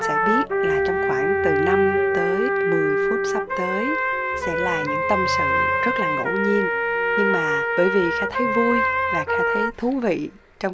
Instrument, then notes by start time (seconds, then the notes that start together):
trumpet
0.00 A4
0.50 G4
3.49 C5
4.41 B4
4.86 C5
6.24 A#4
8.34 C5
9.27 A#4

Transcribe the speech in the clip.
sẽ biết là trong khoảng từ 5 tới 10 phút sắp tới sẽ là những tâm sự rất là ngẫu nhiên. Nhưng mà bởi vì kha thấy vui và kha thấy thú vị trong